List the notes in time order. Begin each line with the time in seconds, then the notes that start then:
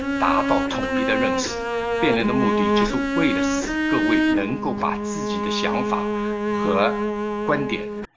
0.00 C#4
0.70 C4
1.46 A#3
2.21 G#3
2.89 C#4
3.66 D#4
4.37 G#3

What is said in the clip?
达到统一的认识，辩论的目的就是为了使各位能够把自己的想法和观点